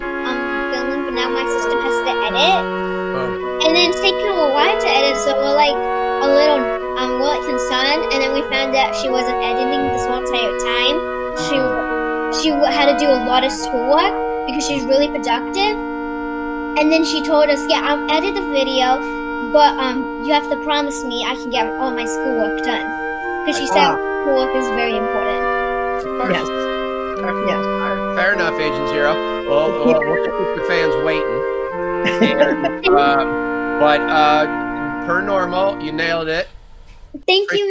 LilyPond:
<<
  \new Staff \with { instrumentName = "flute" } { \time 4/4 \tempo 4 = 53 cis''2. dis''4 | e''4 fis''8 e''8 dis''4. e''8 | fis''4 dis''2 f''8 fis''16 gis''16 | fis''4 f''2.~ |
f''2. g''4~ | g''2 f''4 dis''4 | d''4 dis''4 d''4 c''4~ | c''4 ais'2. | }
  \new Staff \with { instrumentName = "oboe" } { \time 4/4 gis'4 ais'2 b'4~ | b'4 cis''4 b'2 | cis''4 b'4 fis'4 b'4 | ais'1~ |
ais'1~ | ais'4. c''8 d''4 c''4 | b'4 c''4. ais'4. | a'4 f'2. | }
  \new Staff \with { instrumentName = "clarinet" } { \time 4/4 f'2 fis'2 | gis'4 fis'2 gis'4 | fis'2 dis'2~ | dis'4 d'2.~ |
d'2. dis'4~ | dis'8 f'8 g'2.~ | g'4 f'4. g'16 gis'16 g'4 | f'8 dis'8 d'2. | }
  \new Staff \with { instrumentName = "bassoon" } { \time 4/4 cis'4 ais4 fis4 b4 | ais8 gis8 ais4 b4 ais8 gis8 | ais4 b4. ais8 gis4 | dis4 ais2.~ |
ais2. dis4~ | dis4 dis'4 b4 c'4 | g4 a4 ais4 dis4 | f4 ais,2. | }
>>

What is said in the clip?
um filming, but now my system has to edit. Oh. And then it's taking a while to edit, so we're like a little um well concerned. And then we found out she wasn't editing this whole entire time she mm. she had to do a lot of schoolwork because she's really productive. And then she told us, "Yeah, I'll edit the video, but um, you have to promise me I can get all my schoolwork done." Because she said uh, schoolwork is very important. Of course. Yes. Okay. Yes. All right. Fair enough, Agent Zero. Well, well we'll just keep your fans waiting. And, um, but uh, per normal, you nailed it. Thank Appreciate you.